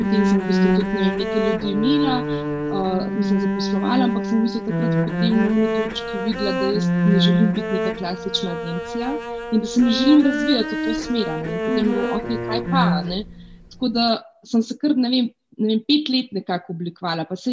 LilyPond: \new Staff \with { instrumentName = "cello" } { \time 4/4 \tempo 4 = 147 g4 fis4 g4 a4 | d2. g4~ | g2.~ g8 e8~ | e8 f8 g8 a4 ais4 c'8~ |
c'8 f2 a4 ais8~ | ais1 | c'4 d'4 dis'4 ais4 | a4 ais4 ais,4 f4 | }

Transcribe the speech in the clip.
Potem sem v bistvu tudi ne vem, nekaj ljudi imela uh, mislim, zaposlovala, ampak sem v bistvu takrat potem na uni točki videla, da jaz ne želim biti neka klasična agencija in da se ne želim razvijati v to smer. In potem, mm -hmm. no, ok, kaj pa. Ne? Tako da sem se kar, ne vem, ne vem pet let nekako oblikovala, pa se